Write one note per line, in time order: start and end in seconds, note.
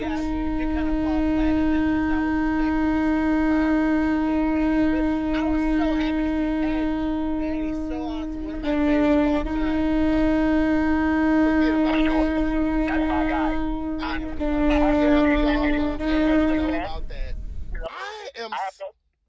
0.00 8.63 D#4
8.63 9.44 D4
9.44 14.37 D#4
14.38 15.98 D4
15.98 16.80 D#4